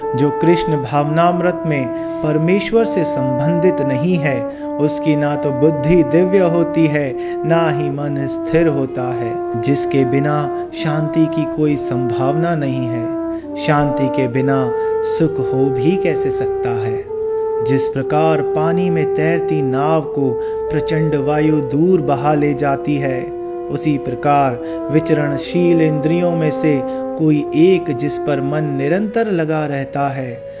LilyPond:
\new Staff \with { instrumentName = "horn" } { \time 4/4 \tempo 4 = 66 a'4 e'2 d'4~ | d'8 cis'8 d'2~ d'8. f'16~ | f'8. e'4 f'2 e'16~ | e'8. f'4 e'4 d'4 a'16~ |
a'8. g'2 a'4 g'16~ | g'2 a'2 | f'2. e'4 | c'2 f'2 | }